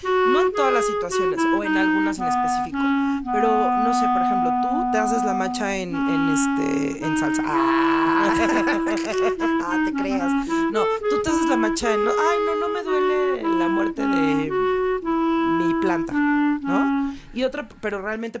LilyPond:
\new Staff \with { instrumentName = "clarinet" } { \time 4/4 \tempo 4 = 112 fis'4 gis'4 fis'8 e'8 dis'4 | b4 cis'4 b2~ | b2. cis'4~ | cis'4 dis'4 e'2~ |
e'4 fis'8 e'8 dis'8 cis'16 c'16 cis'8 e'8 | a'8 gis'8 e'4 gis'2 | fis'4 e'4 cis'4 fis'4 | e'2 d'4 cis'4 | }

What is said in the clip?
no en todas las situaciones, o en algunas en específico, pero no sé, por ejemplo, tú te haces la macha en, en este, en salsa. Ah, ah te creas. No, tú te haces la macha en, ay, no, no me duele la muerte de mi planta. ¿No? Y otra, pero realmente